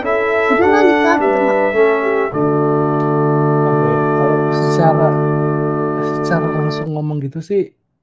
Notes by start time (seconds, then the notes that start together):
0.00 C#4 E4 A4 E5
0.60 D4 F#5
1.18 G3 B4 E5
1.72 A3 C#4 A4
2.02 G4
2.32 D3 A3 F#4 D5